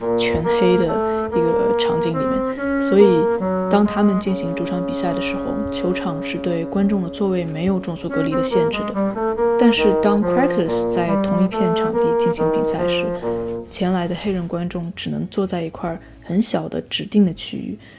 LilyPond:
\new Staff \with { instrumentName = "bassoon" } { \time 4/4 \tempo 4 = 141 ais,4 ais4 a4 ais4~ | ais4 c'4 cis'4 ais4 | fis4 gis4 cis2~ | cis1~ |
cis2. cis'8 c'8 | ais8 gis8 g8 a8 ais4 dis4 | f4 ais,4 g4 a4 | ais4 dis4 f4 ais,4 | }